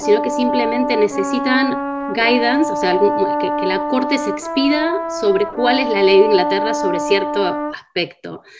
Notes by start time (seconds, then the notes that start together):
0.00 D4
1.09 C#4
2.22 D4
4.41 E4
5.52 D4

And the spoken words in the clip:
sino que simplemente necesitan guidance, o sea, que, que, la Corte se expida sobre cuál es la ley de Inglaterra sobre cierto aspecto